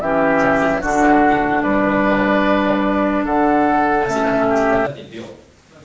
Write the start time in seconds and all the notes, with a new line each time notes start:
0.00 E3 C#4 G4 E5
0.80 D3 D4 F#4 F#5
1.62 G3 B4 D5
3.24 D3 A4 F#5
4.07 A3 C#4 E5
4.49 G4